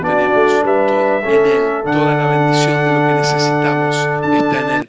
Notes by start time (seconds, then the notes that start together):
0.00 B3 D4 F#4 D5
0.34 A3
0.63 G3 B4 E5
1.22 A3 C#4 A4
1.84 D3 D4 F#5
4.22 D4 A5